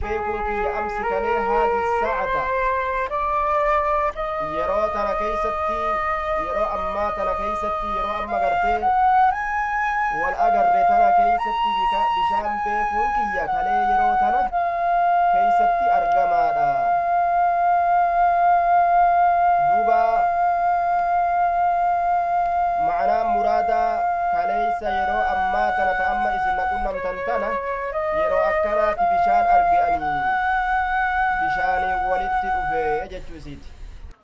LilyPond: \new Staff \with { instrumentName = "flute" } { \time 4/4 \tempo 4 = 58 gis'4 ais'4 c''4 d''4 | dis''1 | f''8 fis''8 gis''4 f''4 ais''4 | gis''4 fis''4 f''2~ |
f''1~ | f''1 | fis''2 cis''4 dis''4 | f''4 fis''2. | }